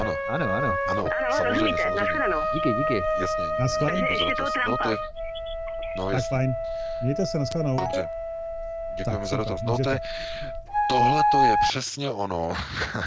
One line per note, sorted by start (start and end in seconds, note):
0.00 1.02 C#5
1.03 5.08 D#5
5.08 10.67 E5
10.68 11.69 G#5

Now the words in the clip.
Ano, ano. Ano, ano. ano rozumíte, nashledanou. Díky, díky. Jasně. Naschledanou. ještě toho Trumpa. No, to je... no, tak fajn. Mějte se, naschledanou. Dobře. Děkujeme za dotaz. No to je, tohle to je přesně ono,